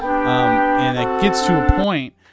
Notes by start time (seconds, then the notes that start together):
0.00 B3 D4 G4 G5
0.93 C4 F#4 A4 F#5
1.40 D4